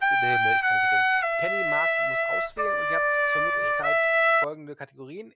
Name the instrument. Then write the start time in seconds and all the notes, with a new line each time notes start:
trumpet
0.00 G5
0.62 F#5
1.22 E5
2.57 D5
3.83 E5